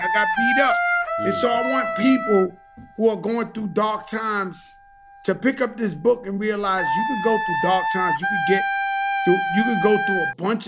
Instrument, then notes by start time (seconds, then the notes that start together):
trumpet
0.00 A5
0.36 G5
0.69 F5
1.06 E5
2.48 G5
6.77 A5
8.21 G5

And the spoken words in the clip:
I got beat up. And so I want people who are going through dark times to pick up this book and realize you could go through dark times. You could get through, you could go through a bunch